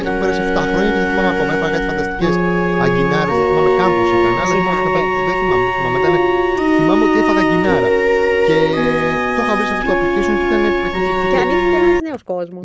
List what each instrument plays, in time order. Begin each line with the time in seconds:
0.00 tuba F#3, viola C#4 A#4, clarinet F#5
2.19 tuba F3, viola G#4 C#5, clarinet G#5
3.27 tuba A#3, viola F#4, clarinet A#5
3.83 viola F4
4.38 tuba F#3, viola F#4
5.47 tuba F#4
6.02 tuba F4
6.56 tuba D#4, viola D#5
7.64 tuba C#4, viola A#4
8.72 tuba B3, viola D#5, clarinet G#5
9.84 tuba C#4, viola F4 C#5
10.92 tuba F#3, viola F#4, clarinet A#5
11.49 viola F4